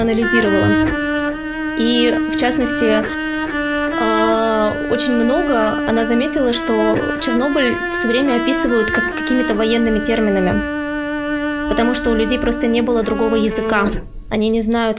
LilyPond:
\new Staff \with { instrumentName = "cello" } { \time 4/4 \tempo 4 = 138 g'8 f'8 dis'4 d'4 dis'4~ | dis'2 d'4 dis'4 | d'4 e'4 d'2~ | d'2. e'4 |
d'8 e'8 f'2 e'4 | f'4 dis'4 d'2~ | d'1~ | d'2 cis'4 a4 | }